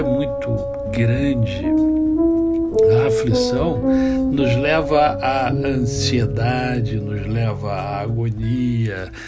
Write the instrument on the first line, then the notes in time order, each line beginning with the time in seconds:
tuba
0.00 C#4
1.63 D#4
2.15 E4
2.72 A3
3.31 B3
3.82 C4
4.38 C#4
5.48 C#3